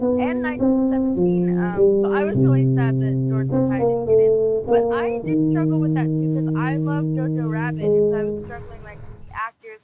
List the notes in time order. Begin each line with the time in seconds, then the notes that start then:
0.00 B3
0.59 C4
1.15 F3
1.75 G3
2.34 C3
3.51 C4
3.78 A#3
4.06 A3
4.67 A#3
5.23 D#3
7.80 G#3